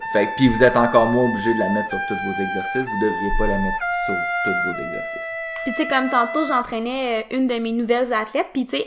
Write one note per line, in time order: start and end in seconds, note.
0.00 1.90 A5
1.90 2.85 G5
2.85 3.80 A5
3.80 4.73 F5
4.73 6.63 E5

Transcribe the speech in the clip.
Fait puis vous êtes encore moins obligé de la mettre sur tous vos exercices. Vous devriez pas la mettre sur tous vos exercices. Puis tu sais, comme tantôt, j'entraînais euh, une de mes nouvelles athlètes, puis tu sais,